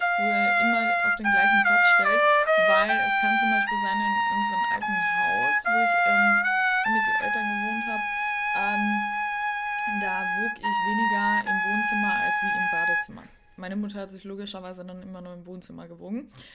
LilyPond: \new Staff \with { instrumentName = "trumpet" } { \time 4/4 \tempo 4 = 147 f''2. g''4 | f''4 d''4 dis''4 g''4~ | g''4 ais''2~ ais''8. gis''16~ | gis''4.~ gis''16 f''2 fis''16~ |
fis''8. a''4 gis''2~ gis''16~ | gis''1~ | gis''2 ais''2 | gis''1 | }